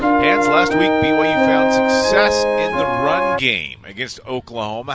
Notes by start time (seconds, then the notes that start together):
0.00 D4 F4 A#4 F5
0.70 D#4 G5
1.34 C4 C5
2.03 G#3 G#5
2.72 C#4 F4 C#5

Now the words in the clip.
Hans, last week BYU found success in the run game against Oklahoma.